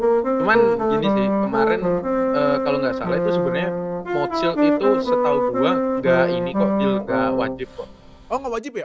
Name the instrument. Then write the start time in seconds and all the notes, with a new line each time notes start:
bassoon
0.00 A#3
0.23 C4
0.52 A#3
0.78 A3
1.02 G3
1.50 A3
1.81 F3
2.02 C4
3.03 F3
4.04 F4
4.29 E4
4.55 D4
4.81 C4
5.04 B3
5.52 C4
6.04 F3
6.52 G3
7.06 C3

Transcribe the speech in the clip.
Cuman Hmm. gini sih, kemarin eh, kalau nggak salah itu sebenarnya mode shield itu setahu gua nggak ini kok deal nggak wajib kok. Oh, nggak wajib ya?